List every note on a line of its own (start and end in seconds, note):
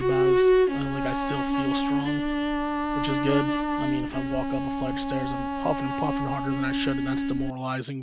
0.00 0.67 F#4
0.67 2.04 C#4
2.04 4.09 D4
4.12 7.50 C#4